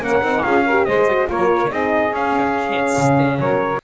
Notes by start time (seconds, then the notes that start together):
0.00 A#3 C#4 A#4 F#5
0.21 C4 D#4
0.43 C#4 F4 G#4 F5
0.65 G4 A#4
0.85 G#3 G#4 C5 D#5
1.08 F#4
1.26 A#3 F4 A#4 C#5
1.69 C4 D#4 G#4 D#5
2.11 C#4 F5
2.97 C#3
3.39 F#3 A#4 C#5